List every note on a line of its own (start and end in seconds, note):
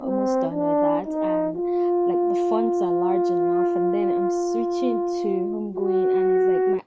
0.00 0.50 C4
0.50 1.02 D4
1.02 1.54 D#4
1.54 5.74 F4
5.74 6.79 F#4